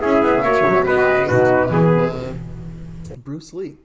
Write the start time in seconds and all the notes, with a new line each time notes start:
0.00 C#4 E4 G#4 E5
0.22 B3
0.42 A#3 F#4 C#5
0.67 F#3
0.85 B3 B4 D#5
1.27 B2 D#4 F#4 B4
1.70 E3 B3 G#4